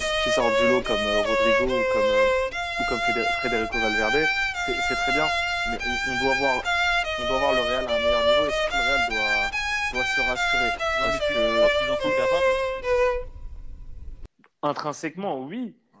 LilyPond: \new Staff \with { instrumentName = "violin" } { \time 4/4 \tempo 4 = 145 dis''4 cis''4 dis''4 cis''4 | c''2 f''2~ | f''4 g''2 f''4~ | f''2 g''2 |
f''4 dis''2 d''4~ | d''8 dis''8 f''4 g''4 gis''4 | g''4 f''4 e''4 d''4~ | d''4 c''2 b'4 | }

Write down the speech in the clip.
qui sortent du lot comme euh, Rodrigo ou comme, euh, ou comme Federico Valverde, c'est très bien. Mais on, on, doit voir, on doit voir le Real à un meilleur niveau et surtout le Real doit, doit se rassurer. Ouais, parce mais tu que... penses qu'ils en sont capables? Intrinsèquement, oui